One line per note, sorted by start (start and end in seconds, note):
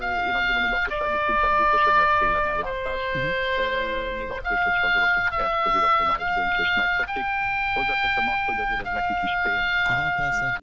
0.00 0.88 F5
0.89 2.64 D5
2.64 4.41 C5
4.44 5.31 F5
5.31 6.18 E5
6.18 7.06 F5
7.07 8.84 G5
8.84 10.60 F5